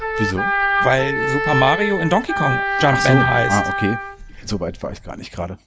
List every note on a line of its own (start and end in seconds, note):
0.00 0.32 A4
0.36 0.96 G4
0.96 2.24 A4
2.27 4.19 G4